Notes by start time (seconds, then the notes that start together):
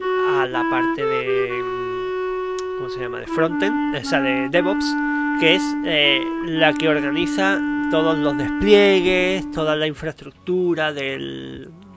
0.00 F#4
0.50 E4
0.97 A4
1.24 G4
1.47 F#4
3.26 E4
3.46 D4
4.02 C#4
4.51 D4
5.99 E4
6.52 D4